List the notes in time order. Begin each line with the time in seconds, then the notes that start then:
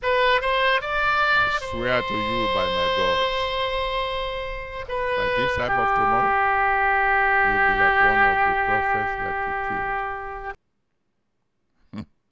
0.02 B4
0.41 C5
0.81 D5
1.60 C5
4.88 B4
5.67 G4